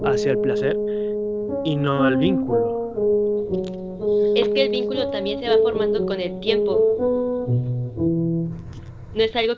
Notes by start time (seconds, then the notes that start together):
0.00 G#3
1.48 C#4
1.96 C4
2.49 A#3
2.95 G#3
3.49 F#3
4.00 G#3
4.93 C#4
5.47 A3
5.74 G#3
5.96 F#3
6.46 G#3
6.71 A3
6.98 B3
7.47 B2
7.97 E3